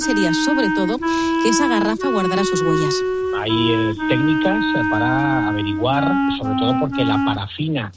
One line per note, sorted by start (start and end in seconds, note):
0.00 0.97 D#4
0.99 1.97 E4
1.97 3.44 F#4
3.45 3.94 E4
3.96 5.87 D#4
5.87 6.37 C#4
6.39 6.87 C4
6.87 7.36 C#4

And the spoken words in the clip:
sería sobre todo que esa garrafa guardara sus huellas. Hay eh, técnicas eh, para averiguar, sobre todo porque la parafina